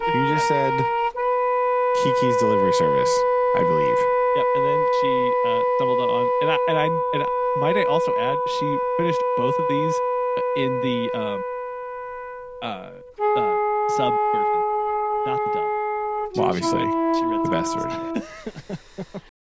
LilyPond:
\new Staff \with { instrumentName = "saxophone" } { \time 4/4 \tempo 4 = 105 ais'2 b'2~ | b'1~ | b'1~ | b'1~ |
b'1~ | b'2. gis'4~ | gis'1~ | gis'8 fis'8 e'2. | }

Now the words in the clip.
You just said Kiki's delivery service, I believe. Yep. And then she uh, stumbled on, and I and I and I, might I also add, she finished both of these uh, in the um uh uh sub version, not the dub. Well, obviously, she read, she read the best subtitles.